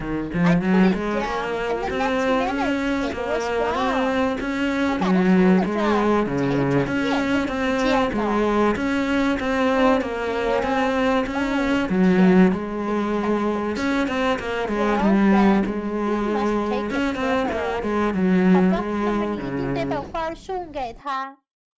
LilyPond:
\new Staff \with { instrumentName = "cello" } { \time 4/4 \tempo 4 = 96 dis8 f8 fis8 gis8 ais4 c'4 | cis'4 ais4 c'4 cis'4 | fis4 gis4 cis4 cis'4 | c'4 gis4 cis'4 c'4 |
ais4 c'4 cis'4 fis4 | gis2 cis'8 c'8 ais8 gis8 | g4 gis2 cis'8 c'8 | ais8 gis8 fis4 gis4 cis4 | }